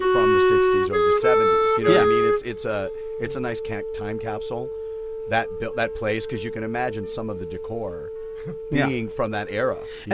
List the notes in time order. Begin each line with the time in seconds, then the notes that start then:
0.00 F#4
0.90 G#4
1.21 A4
1.81 G#4
2.38 A4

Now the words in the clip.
from the '60s or the '70s. You know what I mean? It's it's a it's a nice ca- time capsule that built that place because you can imagine some of the decor Yeah. being from that era, you